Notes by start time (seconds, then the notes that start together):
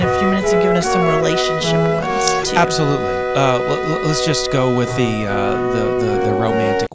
0.00 B3 F#4 B4 D#5
0.40 G#3 G#4 E5
0.78 A#3 F#4 C#5 F#5
1.01 E5
1.21 B3 B4 D#5
1.61 E3 G#4 E5
2.01 A#3 F#4 C#5 F#5
2.44 B3 B4 D#5
4.88 B2
5.25 B3 F#4
6.05 A#3 C#4 F#5
6.48 F#3 A#4